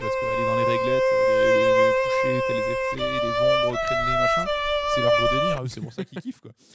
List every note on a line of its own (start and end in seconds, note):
0.00 2.96 C5
2.98 3.72 D5
3.72 4.45 E5
4.45 5.56 D5